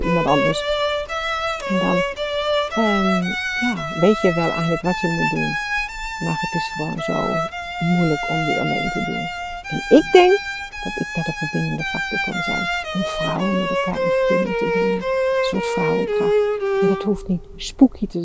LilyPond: \new Staff \with { instrumentName = "violin" } { \time 4/4 \tempo 4 = 112 b'8 cis''8 d''4 e''4 cis''4 | d''4 e''4 fis''4 e''4~ | e''4 a''4 gis''4 a''4~ | a''4 e''4 f''2~ |
f''2 g''2 | gis''2 g''4 f''4 | dis''4 cis''4 c''4 ais'4 | c''4 ais'4 gis'4 g'4 | }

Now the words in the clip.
iemand anders. En dan um, ja, weet je wel eigenlijk wat je moet doen. Maar het is gewoon zo moeilijk om dit alleen te doen. En ik denk dat ik dat een verbindende factor kan zijn om vrouwen met elkaar in verbinding te brengen. Een soort vrouwenkracht. En dat hoeft niet spooky te